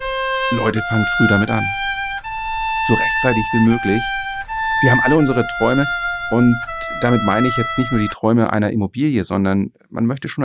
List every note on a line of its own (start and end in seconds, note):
0.00 0.73 C5
0.74 1.46 F5
1.46 2.21 G5
2.23 3.69 A5
3.69 4.43 G5
4.48 5.19 A5
5.19 6.66 F5
6.66 8.14 E5